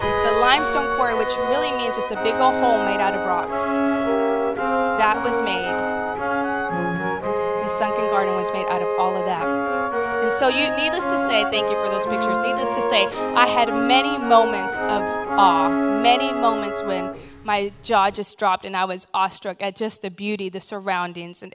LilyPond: <<
  \new Staff \with { instrumentName = "clarinet" } { \time 4/4 \tempo 4 = 112 dis''4 fis''4 dis''2 | fis''2~ fis''8 e''4.~ | e''8 f''4 fis''2 f''8 | fis''8 gis''4 dis''2~ dis''8~ |
dis''4. f''4 fis''4 gis''8~ | gis''8 f''4 dis''4 f''4 cis''8~ | cis''8 dis''4 f''4 fis''4. | gis''8 f''8 e''2. | }
  \new Staff \with { instrumentName = "saxophone" } { \time 4/4 b'4 cis''4 b'2 | gis'2.~ gis'8 g'8~ | g'8 gis'4 ais'4 gis'4.~ | gis'4 ais'8 c''2~ c''8~ |
c''4. cis''2 dis''8~ | dis''8 cis''4 c''2 ais'8~ | ais'8 gis'2 ais'4 gis'8~ | gis'1 | }
  \new Staff \with { instrumentName = "trombone" } { \time 4/4 gis'4 fis'2. | dis'2~ dis'8 cis'4 ais8~ | ais8 c'4 cis'4 dis'4 cis'8~ | cis'4. gis'2~ gis'8~ |
gis'2~ gis'8 ais'4 dis'8~ | dis'8 f'8 fis'8 gis'4 f'4.~ | f'8 dis'4 cis'2 dis'8~ | dis'8 cis'2.~ cis'8 | }
  \new Staff \with { instrumentName = "double bass" } { \time 4/4 gis4 ais4 b2 | c'2~ c'8 cis'4.~ | cis'8 c'4 ais4 c'4 cis'8~ | cis'8 f8 fis8 gis2~ gis8~ |
gis4. cis'8 c'8 ais4 c'8~ | c'8 cis'4 gis4 a4 ais8~ | ais8 c'4 cis'4 ais4 c'8~ | c'8 cis'2.~ cis'8 | }
>>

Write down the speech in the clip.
So limestone quarry, which really means just a big old hole made out of rocks. That was made the sunken garden was made out of all of that. And so, you, needless to say, thank you for those pictures. Needless to say, I had many moments of awe, many moments when my jaw just dropped and I was awestruck at just the beauty, the surroundings, and